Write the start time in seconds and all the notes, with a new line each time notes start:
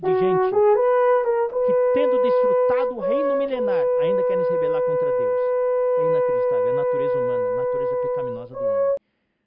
0.02 F#4
0.52 G#4
0.75 B4
1.24 A#4
1.51 B4
2.99 C#5
3.51 B4
8.53 C#5